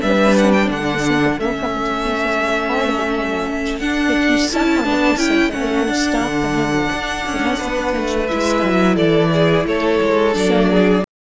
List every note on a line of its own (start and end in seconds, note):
0.00 0.68 G3
0.00 1.38 D4
0.00 0.69 B4
0.00 0.35 E5
0.36 0.51 F#5
0.51 0.68 G5
0.68 1.37 D3
0.68 7.58 A4
0.68 1.39 F#5
1.39 3.80 A3
1.39 3.81 C#4
1.39 3.79 E5
3.79 4.49 D4
3.79 4.50 D4
3.79 4.48 F#5
4.52 4.84 C#4
4.52 4.84 E4
4.52 5.18 A5
4.84 5.15 B3
4.84 5.17 D4
5.15 5.50 C#4
5.15 5.51 E4
5.15 5.51 G5
5.51 5.87 A3
5.51 5.85 C#4
5.51 8.26 F#5
5.85 8.27 D4
5.85 6.20 D4
6.20 6.89 D3
6.93 7.26 D4
7.26 7.60 C#4
7.58 7.95 B3
7.58 8.95 B4
7.96 8.31 A3
8.27 8.62 G#3
8.27 10.32 E4
8.27 8.96 E5
8.62 8.97 F#3
8.95 9.65 E3
8.95 9.29 A4
8.95 9.66 D5
9.32 9.66 G#4
9.65 9.99 A3
9.65 10.70 A4
9.65 10.36 C#5
10.01 10.35 G#3
10.32 11.04 F#3
10.32 11.01 D4
10.32 11.04 D5
10.70 11.04 G#4